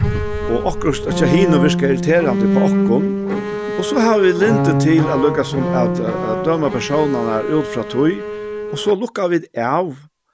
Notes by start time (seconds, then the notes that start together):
0.01 G#3
1.09 F3
2.20 G3
3.33 G#3
4.45 C#3
5.00 D#3
5.56 F3
6.10 F#3
6.68 G#3